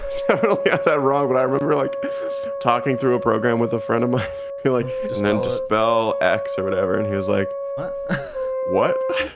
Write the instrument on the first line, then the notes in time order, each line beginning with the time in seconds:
horn
0.00 C#5
4.79 C5
5.72 C#5
8.33 C5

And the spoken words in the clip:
definitely got that wrong, but I remember like talking through a program with a friend of mine. Like, and then Dispel it. dispel X or whatever, and he was like, What? "What?